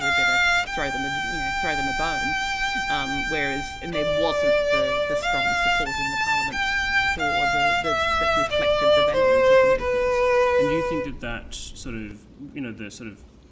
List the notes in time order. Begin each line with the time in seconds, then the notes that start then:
0.00 F5
0.66 G5
3.92 D5
5.22 F5
5.85 A5
6.52 G5
7.19 F5
7.83 E5
8.50 D5
9.12 C5
9.78 B4